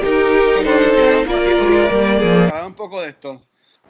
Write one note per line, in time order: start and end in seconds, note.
0.00 1.28 D#4
0.00 0.64 D#4
0.00 0.62 G4
0.00 0.63 A#4
0.63 0.94 D4
0.63 1.26 A4
0.63 1.26 C5
0.94 1.25 C4
1.27 1.58 A#3
1.27 1.89 F4
1.27 2.18 A#4
1.27 2.50 D5
1.59 1.90 G#3
1.89 2.22 G3
1.89 2.50 A#3
2.18 2.50 F3
2.18 2.49 G#4